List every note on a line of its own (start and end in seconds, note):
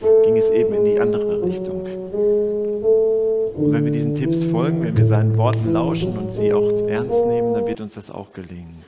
0.01 0.70 A3
0.70 1.41 G#3
1.41 2.12 F#3
2.12 2.81 G#3
2.81 3.52 A3
3.57 4.22 D3
4.22 4.92 E3
4.94 5.64 A2
5.64 5.99 E3
6.00 6.35 F#3
6.36 7.07 G#3
7.08 7.75 A#3